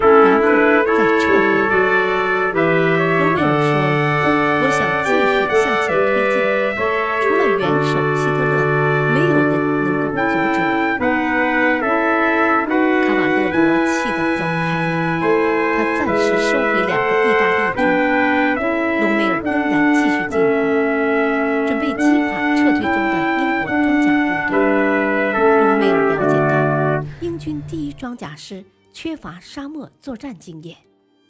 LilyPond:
<<
  \new Staff \with { instrumentName = "trumpet" } { \time 4/4 \tempo 4 = 71 a'8 b'8 cis''4 d''4 e''4 | fis''2 g''8 fis''8 e''4~ | e''4 d''2. | g''4 fis''4 e''4 fis''4 |
gis''2. e''4 | fis''4 g''4 e''4 fis''4 | e''2 fis''4 g''4 | fis''4 e''2 d''4 | }
  \new Staff \with { instrumentName = "trumpet" } { \time 4/4 e'4 a'2 b'8 cis''8 | d''1 | cis''4 a'2.~ | a'4 b'4 a'4 b'4~ |
b'2 c''4 b'4 | c''4 b'4 a'2~ | a'1~ | a'4 b'4 a'8 g'8 fis'4 | }
  \new Staff \with { instrumentName = "clarinet" } { \time 4/4 cis'8 d'8 e'4 fis'4 g'4 | a'2 g'8 a'8 b'4 | a'8 g'8 fis'2. | e'4 dis'4 e'4 fis'4 |
e'1 | a'4 d'4 e'4 d'4 | cis'2 d'4 e'4 | d'2 cis'4 a4 | }
  \new Staff \with { instrumentName = "tuba" } { \time 4/4 a4. g8 fis4 e4 | d4 d'8 cis'8 b8 a8 g4 | a4 d2 d'4 | cis'4 b4 cis'4 dis'4 |
e'4 e4 a4 gis4 | a4 b4 cis'4 d'4 | a2 d'4 cis'4 | d'4 g4 a4 d4 | }
>>